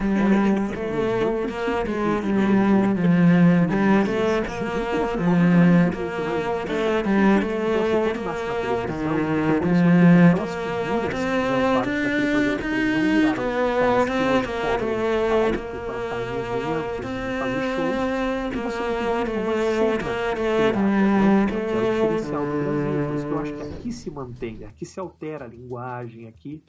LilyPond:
\new Staff \with { instrumentName = "cello" } { \time 4/4 \tempo 4 = 81 g4 a4 ais8 gis8 g4 | f4 g8 a8 ais4 f4 | ais4 a8 g8 a4 ais4 | dis4 f4 ais4 c'4 |
d'4 dis'4 b4 c'8 ais8 | a4 ais2 c'4~ | c'4 ais4 a4 ais8 a8 | g4 a4 d2 | }